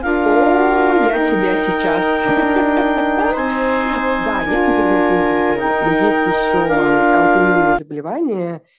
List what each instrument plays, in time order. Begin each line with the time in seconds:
0.00 bassoon D4, saxophone F4, viola A#4, clarinet F5
1.11 bassoon D#4, saxophone D#4, clarinet G5
2.24 bassoon D4
3.33 bassoon C4, viola C5, clarinet G#5
4.44 bassoon D4, saxophone F4, viola A#4
5.55 bassoon D#4, saxophone D#4, clarinet G5
6.67 bassoon D4, saxophone F4, clarinet F5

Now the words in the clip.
О, я тебя сейчас. Да, есть непереносимость глютена, но есть еще аутоиммунные заболевания